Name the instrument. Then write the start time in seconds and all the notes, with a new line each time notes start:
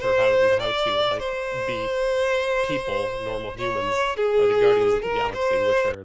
violin
0.00 C5
0.59 D5
1.19 C5
3.58 C#5
4.16 G#4
5.02 A#4
5.34 C5